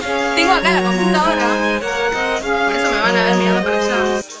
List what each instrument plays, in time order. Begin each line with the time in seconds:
0.00 cello C#4, saxophone G#4, clarinet C#5, violin F5
0.60 cello F#3, saxophone F#4, violin A#5
0.92 saxophone F4
1.20 cello G#3, saxophone D#4, clarinet C5, violin G#5
1.80 cello A#3, saxophone A#4, clarinet C#5, violin F#5
2.13 cello C4, clarinet D#5
2.41 cello C#4, saxophone G#4, violin F5, clarinet F5
2.73 clarinet C#5
3.01 cello F#3, saxophone A#4, violin D#5
3.61 cello G#3, saxophone G#4, clarinet C5
3.91 saxophone F#4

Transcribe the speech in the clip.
tengo acá la computadora. Por eso me van a ver mirando para allá.